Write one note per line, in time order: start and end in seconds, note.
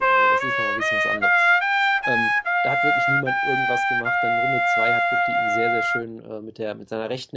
0.01 0.39 C5
0.39 0.79 C#5
0.79 1.19 D#5
1.21 1.61 F5
1.61 2.01 G5
2.02 2.42 G#5
2.44 3.25 F5
3.25 4.04 G5
4.04 6.03 F5